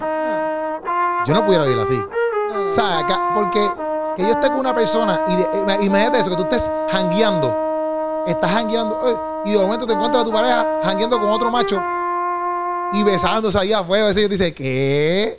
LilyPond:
\new Staff \with { instrumentName = "trombone" } { \time 4/4 \tempo 4 = 143 dis'2 f'4 dis'4 | g'4 ais'8 gis'8 g'4 f'4~ | f'4 dis'4 d'4 dis'4~ | dis'2 d'4 dis'4~ |
dis'1~ | dis'2.~ dis'8 d'8~ | d'8 dis'2 f'4 g'8 | f'1 | }